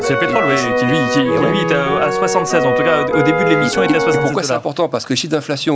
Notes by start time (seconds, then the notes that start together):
0.00 A#3 F#4 C#5 F#5
0.32 E5
0.61 B3 B4 D#5
1.24 E3 G#4 C#5
1.84 F#3 F#4 A#4
2.48 B3 B4 D#5
3.08 A#3 G#4 F5
3.40 G#3
3.71 A#3 C#4 A#4 F#5